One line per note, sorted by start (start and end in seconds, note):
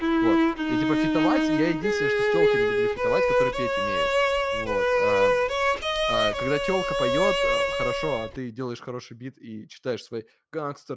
0.00 0.57 E4
0.57 1.82 D#4
1.82 2.95 G#4
2.96 3.52 B4
3.52 4.65 C#5
4.65 5.48 B4
5.48 5.77 C#5
5.81 6.33 D#5
6.33 8.31 C#5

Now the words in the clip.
Вот. И типа фитовать, я единственное, что с телками люблю фитовать, которые петь умеют. Вот. А, а, когда телка поет, э, хорошо, а ты делаешь хороший бит и читаешь свой гангстер